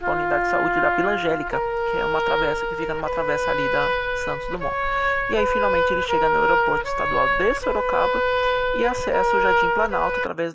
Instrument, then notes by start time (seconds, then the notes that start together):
oboe
0.00 F4
1.51 A#4
3.05 B4
4.59 C#5
5.35 B4
6.08 A#4
6.84 C#5
7.61 B4
9.12 A#4
9.90 B4